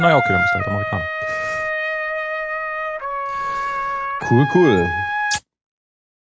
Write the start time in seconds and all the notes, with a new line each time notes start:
0.00 F5
0.59 D#5
3.01 C#5
4.21 G#5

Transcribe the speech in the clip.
Naja, okay, dann bist du halt Amerikaner. Cool, cool.